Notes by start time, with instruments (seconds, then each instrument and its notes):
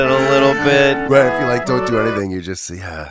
0.01 bassoon A3, clarinet C#4, oboe A4, flute E5
0.54 bassoon D3, clarinet D4, flute F#5
0.82 clarinet C#4
1.09 bassoon E3, clarinet B3, oboe G#4, flute E5
1.63 bassoon F#3, clarinet F#4, oboe A4, flute D5
1.91 bassoon G#3, oboe B4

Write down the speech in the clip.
it a little bit. right. If you like don't do anything, you just yeah.